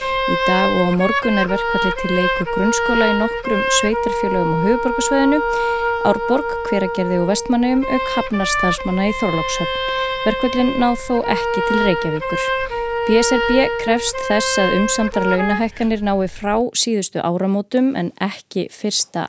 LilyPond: \new Staff \with { instrumentName = "oboe" } { \time 4/4 \tempo 4 = 123 c''2 cis''8 c''8 ais'4 | c''4 ais'2 c''4 | ais'1~ | ais'1 |
c''4 d''4 c''2~ | c''2. ais'4~ | ais'4 c''4 ais'2~ | ais'4 c''2 ais'8 gis'8 | }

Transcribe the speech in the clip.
Í dag og á morgun er verkvalli til leik og grunnskóla í nokkrum sveitarfjölögum á höfuborgarsveðinu. Árborg, hveragerði og vestmannum auk hafnarstarfsmanna í Þorlókshöfn. Verkvallin náð þó ekki til Reykjavíkur. BSRB krefst þess að umsamdar launahækkanir nái frá síðustu áramótum en ekki 1.